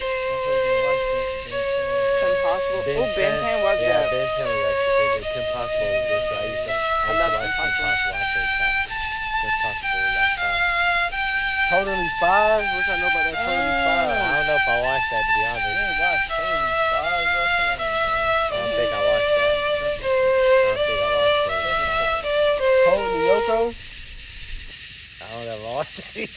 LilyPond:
\new Staff \with { instrumentName = "violin" } { \time 4/4 \tempo 4 = 81 c''2 cis''2 | dis''2 cis''4 dis''4~ | dis''4 e''4 fis''4 g''4 | a''4~ a''16 g''8. f''4 g''4 |
a''4 g''4 f''4 g''4 | a''4 g''4 e''4 f''4 | e''4 d''2 c''4 | d''4 e''4 d''8 c''8 ais'4 | }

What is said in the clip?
Motherfuckers didn't watch Ben, ben 10, bro. Impossible. Ben oh, Ben 10? 10 was yeah, good. Ben 10 was actually pretty good. Kim Possible was good. So I used to, I I used love to watch Kim Kim Possible. Possible. I can't cap. Kim Possible was like five. Totally Spies? What y'all know about that Totally Mm. Spies? I don't know if I watched that to be honest. You ain't watched Totally Spies, bro? Come on, bro. I don't think I watched that. Tripping. I don't think I watched Totally Tripping, Five. Code Lyoko? I don't ever watch that.